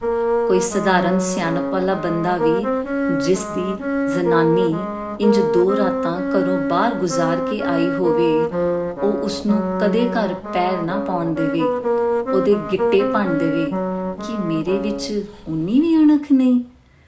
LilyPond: \new Staff \with { instrumentName = "bassoon" } { \time 4/4 \tempo 4 = 127 ais4. gis8 fis4 cis4 | gis4 ais8 c'8 cis'4 gis4 | cis'4 ais4 gis4 ais4 | c'4 cis'2 c'4 |
cis'4 ais4 f4 cis4 | fis2 gis4 cis4 | cis'8 b8 ais4 c'8 gis8 ais8 c'8 | cis'4 fis4 gis4 cis4 | }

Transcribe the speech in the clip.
ਕੋਈ ਸਧਾਰਨ ਸਿਆਣਪ ਵਾਲਾ ਬੰਦਾ ਵੀ ਜਿਸ ਦੀ ਜ਼ਨਾਨੀ ਇੰਜ ਦੋ ਰਾਤਾਂ ਘਰੋਂ ਬਾਹਰ ਗੁਜ਼ਾਰ ਕੇ ਆਈ ਹੋਵੇ, ਉਹ ਉਸ ਨੂੰ ਕਦੇ ਘਰ ਪੈਰ ਨਾ ਪਾਉਣ ਦੇਵੇ, ਉਹਦੇ ਗਿੱਟੇ ਭੰਨ ਦੇਵੇ, ਕਿ ਮੇਰੇ ਵਿੱਚ ਉਨੀ ਵੀ ਅਣਖ ਨਹੀਂ।